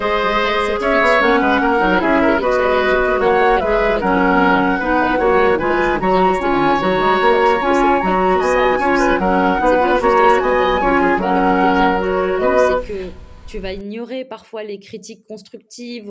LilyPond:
<<
  \new Staff \with { instrumentName = "flute" } { \time 4/4 \tempo 4 = 150 dis''2 e''4 fis''4~ | fis''4 e''4 dis''2 | fis''4 e''4 fis''2~ | fis''2 gis''4 ais''4 |
gis''4 ais''2 gis''4 | ais''4 gis''2 fis''4~ | fis''4 ais''4 gis''2 | fis''2 cis''4 dis''4 | }
  \new Staff \with { instrumentName = "oboe" } { \time 4/4 c''2 cis''4. b'8 | ais'4 gis'8 ais'8 b'2 | cis''4 b'4 ais'2 | b'4 cis''4 b'4 cis''4~ |
cis''1~ | cis''4 dis''4 cis''8 b'8 ais'4 | b'4 cis''4 dis''4 cis''8 gis'8 | ais'2. b'4 | }
  \new Staff \with { instrumentName = "clarinet" } { \time 4/4 gis'2. cis'4~ | cis'8 dis'8 e'4 fis'2~ | fis'4 gis'4 cis'2 | dis'4 fis'4 f'4 fis'4 |
f'4 fis'2 f'4 | fis'2 f'4 cis'4 | dis'8 f'8 fis'2 f'4 | cis'2 fis'2 | }
  \new Staff \with { instrumentName = "bassoon" } { \time 4/4 gis2 cis'8 b8 ais8 gis8 | ais8 fis8 cis'4 b2 | ais4 gis4 fis2 | b4 ais4 gis4 fis4 |
cis'4 fis8 gis8 ais4 cis'4 | fis4 b4 cis'4 fis4 | b4 ais4 b4 cis'4 | fis2. b4 | }
>>